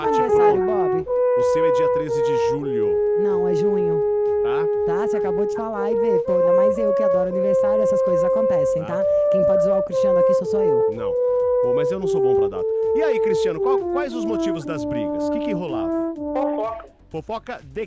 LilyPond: \new Staff \with { instrumentName = "horn" } { \time 4/4 \tempo 4 = 115 a'8 gis'8 fis'4 b'2 | ais'4 gis'2.~ | gis'2. ais'4 | c''4 cis''4 c''2~ |
c''4 d''2 c''4 | a'4 b'2 g'4 | a'2 g'8 f'8 e'4 | d'2 e'4 d'4 | }